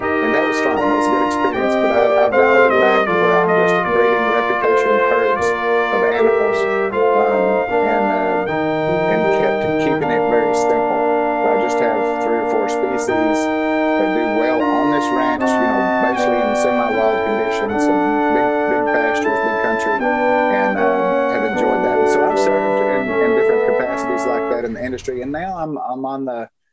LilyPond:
<<
  \new Staff \with { instrumentName = "trumpet" } { \time 4/4 \tempo 4 = 78 dis''4 ais''4 g''4 f''8 dis''8 | d''8 dis''8 d''4 c''4 d''4 | e''4 f''2 g''4~ | g''4 f''2.~ |
f''4 g''2 ais''4 | a''4 g''2 fis''4~ | fis''8 g''8 a''4 g''4 fis''4~ | fis''4 e''2. | }
  \new Staff \with { instrumentName = "horn" } { \time 4/4 ais'2 dis''8 d''8 c''8 ais'8 | a'4 ais'4 c''4 ais'4~ | ais'4 c''4 ais'2~ | ais'1~ |
ais'1 | dis''4 d''4 a'2~ | a'2 b'4 cis''4 | fis'4 b'4 a'2 | }
  \new Staff \with { instrumentName = "trombone" } { \time 4/4 g'4 f'4 g'4 c'4 | f'1 | g'4 f'8 dis'8 d'4 dis'4~ | dis'4 d'2.~ |
d'4 dis'2 f'4 | fis'2 e'4 d'4~ | d'4 e'4 d'4 cis'4 | d'2 cis'8 b8 cis'4 | }
  \new Staff \with { instrumentName = "tuba" } { \time 4/4 dis'4 d'4 c'8 ais8 a8 g8 | f4 ais4 a4 ais4 | a8 g8 a4 ais4 dis8 f8 | g8 dis8 ais2.~ |
ais4 dis'2 d'4 | c'4 b4 cis'4 d'4~ | d'4 cis'4 b4 ais4 | b8 a8 g4 a2 | }
>>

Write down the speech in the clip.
and that was fun. That was a good experience. But I've, I've dialed it back to where I'm just breeding reputation herds of animals um, and um, and kept keeping it very simple where I just have three or four species that do well on this ranch, you know, basically in semi-wild conditions and big, big pastures, big country, and um, have enjoyed that. But so I've served in, in different capacities like that in the industry, and now I'm I'm on the